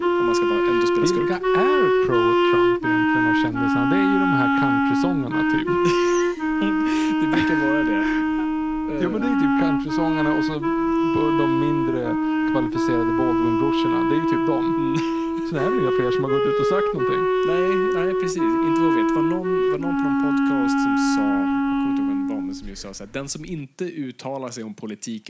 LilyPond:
\new Staff \with { instrumentName = "clarinet" } { \time 4/4 \tempo 4 = 85 f'2 fis'4 f'4 | dis'4 cis'2~ cis'8 dis'8 | f'4 dis'2.~ | dis'4 cis'4 dis'4 e'4~ |
e'4 dis'4 e'2~ | e'2 fis'4 gis'4 | fis'2 e'4. fis'8 | cis'1 | }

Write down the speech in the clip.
Om man ska vara, ändå spela skurk. Vilka är pro-Trump egentligen av kändisarna? Det är ju de här countrysångarna typ. Det brukar vara det. Ja, men det är typ countrysångarna och så de mindre kvalificerade Baldwin-brorsorna. Det är ju typ dem. Mm. Så det är väl inga fler som har gått ut och sagt någonting. Nej, nej, precis. Inte vad jag vet. Det var någon, var någon på någon podcast som sa, jag kommer inte ihåg vem det var, men som just sa så här, den som inte uttalar sig om politik